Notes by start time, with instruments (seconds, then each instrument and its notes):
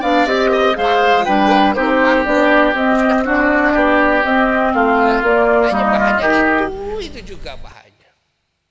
0.00 bassoon B3, clarinet D4, oboe D5, flute F5
0.26 bassoon C4, clarinet G4, flute D#5
0.51 oboe D#5
0.74 bassoon G#3, clarinet G#4, oboe C5, flute F5
1.24 bassoon G3, clarinet D4, oboe B4, flute G5
1.74 bassoon C4, clarinet D#4, oboe G4, flute C5
2.24 bassoon B3, clarinet D4, flute D5
2.73 bassoon C4, clarinet C4, flute D#5
3.23 clarinet D4, oboe F#4, flute D5
3.73 bassoon B3, oboe G4
4.23 bassoon C4, clarinet C4, flute D#5
4.73 bassoon A3, oboe F4, flute F5
5.22 bassoon A#3, clarinet A#3, flute D5
5.70 bassoon G3, oboe D#4, flute D#5
5.99 oboe F4
6.19 bassoon D#3, clarinet D#4, oboe G4